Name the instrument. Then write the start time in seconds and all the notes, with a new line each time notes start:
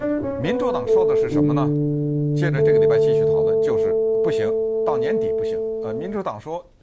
tuba
0.00 D4
0.22 C#4
0.43 B3
0.85 A3
1.31 D3
2.55 A3